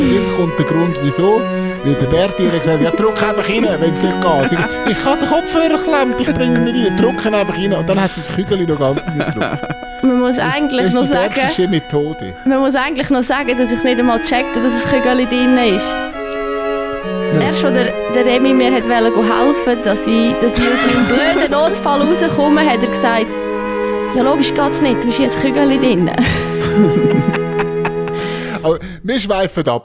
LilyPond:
<<
  \new Staff \with { instrumentName = "violin" } { \time 4/4 \tempo 4 = 67 cis''2 dis''4 e''4 | fis''2. gis''4~ | gis''4 fis''2.~ | fis''2. gis''4 |
a''4 gis''8 fis''8 e''4 dis''4~ | dis''4 cis''4 dis''4 f''4 | dis''4 cis''4 b'4 ais'4~ | ais'4 gis'2. | }
  \new Staff \with { instrumentName = "violin" } { \time 4/4 ais'8 b'8 cis''4 b'2 | ais'4 b'2.~ | b'1~ | b'1 |
cis''4 dis''4 cis''2 | c''4 ais'4 gis'2 | ais'2 gis'2 | g'4 gis'2. | }
  \new Staff \with { instrumentName = "viola" } { \time 4/4 fis'2. gis'4 | cis'4 dis'8 e'8 fis'4 e'4~ | e'4 dis'2.~ | dis'2. e'4~ |
e'4 dis'4 gis'4 a'4 | gis'8 fis'8 f'4 dis'4 cis'4 | ais4 dis'2 e'4 | dis'8 cis'8 b2. | }
  \new Staff \with { instrumentName = "cello" } { \time 4/4 fis8 gis8 ais8 fis8 b8 ais8 gis4 | fis4 b8 cis'8 dis'8 b8 e8 fis8 | gis8 e8 b2.~ | b2. e'8 dis'8 |
cis'4 c'4 cis'4 fis4 | gis4 ais4 c'4 cis'4 | g2 gis4 cis4 | dis4 e2. | }
>>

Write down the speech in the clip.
Und jetzt kommt der Grund, wieso. Weil der Berti hat gesagt, ja, drück einfach rein, wenn es nicht geht. Sagt, Ich habe den Kopfhörer geklemmt, ich bringe ihn nicht rein. Drück ihn einfach rein. Und dann hat sie das Kügeli noch ganz reingedrückt. Man muss Das eigentlich ist noch die sagen, Methode. man muss eigentlich noch sagen, dass ich nicht einmal checkte, dass ein Kügel drin ist. Nicht. Erst, als der, der Remy mir hat helfen dass ich, dass ich aus meinem blöden Notfall rauskomme, hat er gesagt, ja, logisch geht's nicht, du hast hier ein Kügel drin. Aber wir schweifen ab.